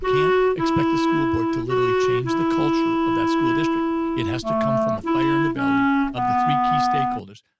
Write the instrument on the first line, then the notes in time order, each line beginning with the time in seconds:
clarinet
0.02 F#4
0.56 E4
1.66 F#4
2.23 E4
4.42 A3
5.03 E4
5.54 C#4
6.13 B3